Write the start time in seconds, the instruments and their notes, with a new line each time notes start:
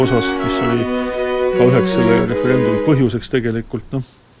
0.00 cello A#3, viola C#4, violin F#4 F#5
0.38 violin E5
0.75 cello B3, viola B3, violin D#5
1.13 viola F#4, violin B4
1.52 cello F#3, violin C#5
1.86 viola E4, violin A#4
2.27 cello G#3, viola D#4, violin G#4 B4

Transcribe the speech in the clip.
osas, mis oli ka üheks selle referendumi põhjuseks tegelikult, noh,